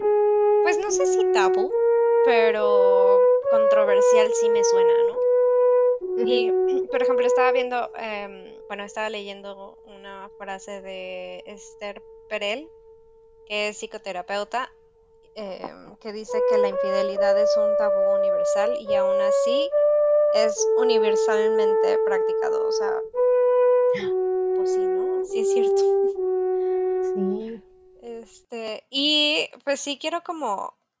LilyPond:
\new Staff \with { instrumentName = "horn" } { \time 4/4 \tempo 4 = 70 gis'4 fis'4 ais'4 b'4 | cis''8 b'8 ais'4 b'4 fis'4 | b'4 a'2.~ | a'1~ |
a'2. b'8 cis''8 | d''2 cis''4 d''4 | a'2. b'4 | fis'4. g'4 fis'4. | }